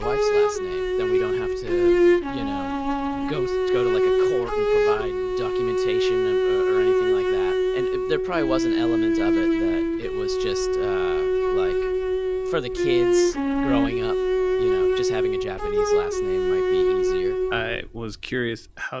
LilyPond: \new Staff \with { instrumentName = "viola" } { \time 4/4 \tempo 4 = 108 gis'4 fis'2 f'4 | cis'2 fis'2 | gis'4 fis'2.~ | fis'2. e'4~ |
e'2 fis'2~ | fis'2. f'4 | cis'4 fis'2. | gis'4 fis'2. | }